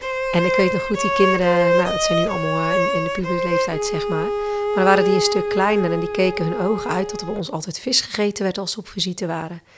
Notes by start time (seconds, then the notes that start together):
0.01 C5
0.94 C#5
1.41 C5
1.85 D#5
2.28 C#5
3.23 C5
3.70 G#4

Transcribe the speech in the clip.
En ik weet nog goed, die kinderen, nou, het zijn nu allemaal eh, in, in de puberleeftijd, zeg maar. Maar dan waren die een stuk kleiner en die keken hun ogen uit dat er bij ons altijd vis gegeten werd als ze op visite waren.